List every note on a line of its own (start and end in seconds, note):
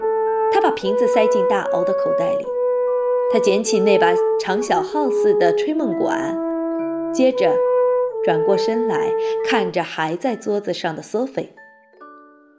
0.00 0.81 A4
0.82 1.62 B4
1.62 2.43 C#5
2.43 3.64 B4
3.64 4.45 A4
4.46 4.66 G#4
4.68 4.88 F#4
4.89 5.69 G#4
5.69 7.31 E4
7.31 8.10 B4
8.10 9.73 A4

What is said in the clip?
他把瓶子塞进大袄的口袋里。他捡起那把长小号似的吹梦管，接着。转过身来看着还在桌子上的索菲，